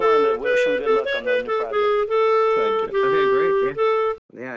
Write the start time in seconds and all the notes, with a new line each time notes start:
0.00 A4
0.43 B4
0.83 A4
1.04 C#5
1.24 B4
1.45 A4
1.70 G#4
2.07 A4
2.91 G4
3.74 A4